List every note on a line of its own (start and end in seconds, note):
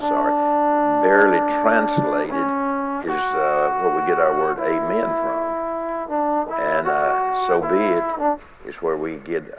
0.00 2.28 D4
2.30 3.06 C#4
3.07 4.57 F#4
4.57 6.08 E4
6.08 6.46 D4
6.49 6.84 E4
6.84 7.60 F#4
7.62 8.18 E4
8.18 8.37 D4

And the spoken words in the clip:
sorry, verily translated is uh, where we get our word amen from. And uh, so be it is where we get